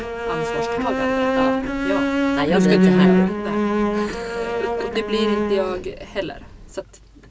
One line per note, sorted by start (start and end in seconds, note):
0.00 0.81 A#3
0.81 1.62 C4
1.66 2.47 C#4
2.48 3.27 F#3
3.27 4.08 G#3
4.11 4.91 A#3
4.91 5.72 G#3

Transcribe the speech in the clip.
ansvarstagande. Ja. Ja. Nej, jag blir inte. Jag, nej. Eh, Och det blir inte jag heller. Så att